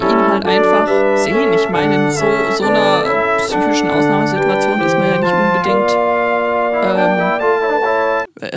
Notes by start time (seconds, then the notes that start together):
0.00 G3 C#4 E4 A4
0.43 F#3 D4 A4 D5
0.86 G3 B4 E5
1.30 A3 C#4 A4
1.72 D3 D4 F#5
2.16 A3 C#4 E5
2.61 B3 D4 D5
3.04 C#4 E4 E5
3.50 D4 F#5
3.91 D3
4.35 G3 B4 G5
4.77 E3 G4 C5
5.20 F3 F4 A5
5.64 A#3 D5 F5
6.72 E4
6.95 D4 G5
7.18 E4
7.39 A3 F4 A5
7.61 E4 C#5
7.69 D4 B4
7.82 E4 C#5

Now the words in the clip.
ihn halt einfach sehen. Ich meine, in so, so einer psychischen Ausnahmesituation ist man ja nicht unbedingt ähm, äh,